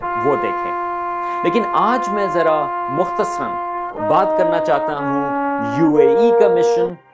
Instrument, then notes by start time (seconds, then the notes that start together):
trombone
0.01 F4
3.97 D#4
4.94 C#4
5.91 A#3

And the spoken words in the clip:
وہ دیکھیں۔ لیکن آج میں ذرا مختصراً بات کرنا چاہتا ہوں یو اے ای کا مشن